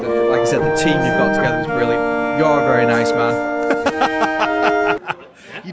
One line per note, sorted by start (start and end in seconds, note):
0.00 0.57 A#3
0.00 0.55 F4
0.00 4.43 A#4
0.00 0.58 D5
0.58 0.84 D#3
0.58 1.67 D#4
0.58 1.66 G5
0.84 1.11 F3
1.11 1.39 G3
1.42 1.65 D#3
1.65 3.86 A#3
1.65 3.87 D4
1.65 3.86 F5
3.86 4.96 D#4
3.86 4.98 D#4
3.86 4.42 G5
4.42 4.98 G#4
4.42 4.97 F5